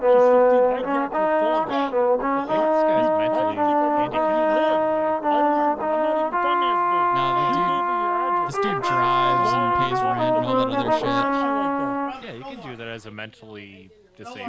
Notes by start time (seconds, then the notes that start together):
0.00 B3
0.83 C#4
1.12 D#4
1.69 C#4
1.90 B3
2.20 C#4
2.47 D#4
3.55 D4
4.13 D#4
5.22 D4
5.81 D#4
6.32 F4
8.53 G4
8.81 F4
9.90 F#4
10.17 D#4
10.45 C4
10.70 C#4
10.86 D#4
11.04 C#4